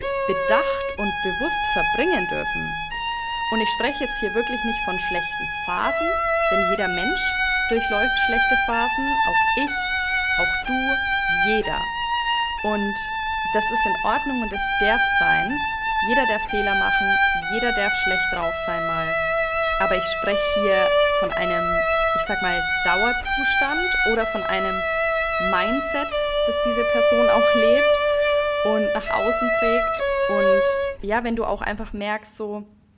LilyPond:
\new Staff \with { instrumentName = "violin" } { \time 4/4 \tempo 4 = 62 cis''4 gis''2 ais''4 | gis''2 e''4 fis''4 | g''4 a''4 fis''4 g''4 | ais''4 a''2 g''4 |
a''4 g''4 fis''4 e''4~ | e''4 d''4 e''4 fis''4 | g''8 fis''8 e''2 d''4~ | d''2 e''4 cis''4 | }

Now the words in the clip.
bedacht und bewusst verbringen dürfen. Und ich spreche jetzt hier wirklich nicht von schlechten Phasen, denn jeder Mensch durchläuft schlechte Phasen, auch ich, auch du, jeder. Und das ist in Ordnung und es darf sein. Jeder darf Fehler machen, jeder darf schlecht drauf sein mal. Aber ich spreche hier von einem ich sag mal, Dauerzustand oder von einem Mindset, das diese Person auch lebt und nach außen trägt. Und ja, wenn du auch einfach merkst, so,